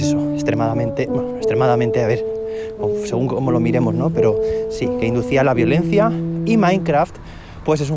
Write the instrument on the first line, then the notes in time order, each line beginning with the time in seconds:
tuba
0.00 D4
0.72 C#4
1.08 B3
1.39 A3
2.77 G#3
3.09 F#3
3.45 E3
4.13 A3
4.82 B3
5.54 E3